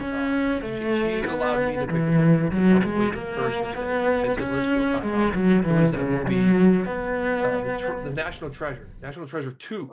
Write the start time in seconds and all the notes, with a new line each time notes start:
0.00 C#4
0.61 A3
1.25 B3
1.88 E3
2.51 F#3
2.83 G#3
3.13 A#3
3.75 B3
4.39 C#4
5.02 G#3
5.34 F#3
5.62 E3
5.96 C#3
6.25 F#3
6.85 B3